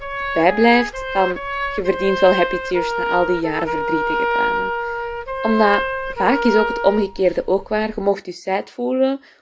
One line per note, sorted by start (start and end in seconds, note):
0.00 0.46 C#5
0.46 0.92 G#4
0.93 1.34 C5
1.34 1.80 C#5
1.84 2.74 C5
2.74 3.42 A#4
3.43 3.66 A4
3.66 5.26 A#4
5.26 6.16 C5
6.16 7.07 A#4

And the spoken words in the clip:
bijblijft: van je verdient wel happy tears na al die jaren verdrietige tranen. Omdat vaak is ook het omgekeerde ook waar. Je mocht je sad voelen,